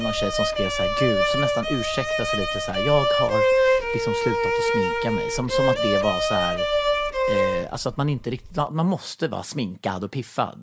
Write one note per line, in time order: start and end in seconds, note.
0.00 0.55 D#5
0.55 1.62 D5
1.62 2.72 D#5
2.74 3.29 D5
3.29 3.80 C5
3.80 5.45 A#4
5.48 5.75 C5
5.75 6.03 D5
6.03 6.57 D#5
6.57 7.12 D5
7.12 7.67 C5